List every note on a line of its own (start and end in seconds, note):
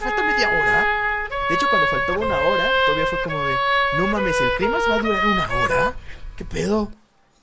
0.00 1.30 G#4
1.30 2.17 C#5
2.20 3.28 C5
3.28 4.16 C#5
4.16 4.60 B4
4.60 5.03 A#4
5.03 5.47 D#5
5.49 5.69 C#5
5.69 5.91 B4